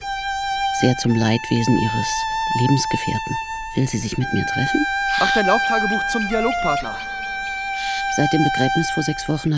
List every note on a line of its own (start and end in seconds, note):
0.00 1.06 G5
1.09 4.20 A5
4.20 6.30 G5
6.30 6.82 F5
6.83 9.46 G5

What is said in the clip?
Sehr zum Leidwesen ihres Lebensgefährten. Will sie sich mit mir treffen? Mach dein Lauftagebuch zum Dialogpartner. Seit dem Begräbnis vor sechs Wochen